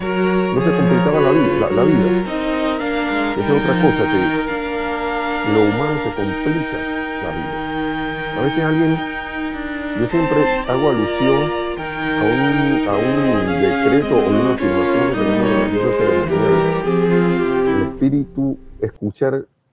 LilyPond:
<<
  \new Staff \with { instrumentName = "violin" } { \time 4/4 \tempo 4 = 107 cis''1 | dis''4 f''4 g''2 | f''2. g''4~ | g''1~ |
g''2 a''4 ais''4~ | ais''4 g''2 dis''4 | f''4 dis''4 cis''4 dis''8 cis''8 | c''4 ais'4 gis'4 g'4 | }
  \new Staff \with { instrumentName = "violin" } { \time 4/4 ais'4 gis'8 ais'8 b'4 ais'4~ | ais'1~ | ais'1~ | ais'1~ |
ais'2 c''4 d''4~ | d''4 ais'2 gis'4~ | gis'4. fis'8 f'4 dis'4~ | dis'8 f'8 g'4. f'4 e'8 | }
  \new Staff \with { instrumentName = "viola" } { \time 4/4 fis'4 gis'4 fis'8 f'8 fis'8 f'8 | dis'4 d'4 dis'2 | d'2. dis'4~ | dis'1~ |
dis'2. f'4~ | f'4 dis'2. | cis'4 c'4 cis'4 ais4 | gis4 g4 c'2 | }
  \new Staff \with { instrumentName = "cello" } { \time 4/4 fis4 f4 cis4 fis4 | c'4 ais8 gis8 g8 f8 dis4 | ais2. dis'4~ | dis'4 dis2. |
dis'4 d'4 c'4 ais4~ | ais4 dis4 dis'4 c'4 | cis'4 gis4 ais4 g4 | gis4 e4 f4 c4 | }
>>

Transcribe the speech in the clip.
No se complicaba la vida, la, vida. Esa es otra cosa, que lo humano se complica la vida. A veces alguien, yo siempre hago alusión a un, a un decreto o una afirmación que tenemos en los libros ceremoniales el espíritu, escuchar,